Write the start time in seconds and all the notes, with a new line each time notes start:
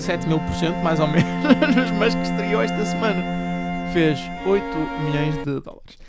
0.00 F3 C4 A4 F5
4.36 A#3 C#4 A#4